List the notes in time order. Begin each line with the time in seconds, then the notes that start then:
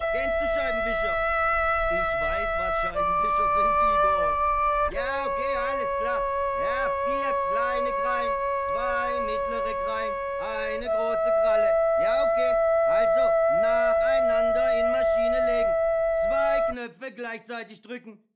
0.00 E5
2.94 D5
4.93 C#5
10.83 E5